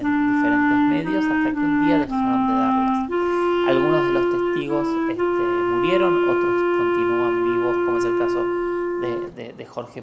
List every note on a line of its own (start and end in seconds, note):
0.00 1.02 D4
1.02 1.53 D#4
1.53 2.05 D4
2.07 3.08 C4
3.08 4.64 F4
4.65 5.15 E4
5.15 9.29 F4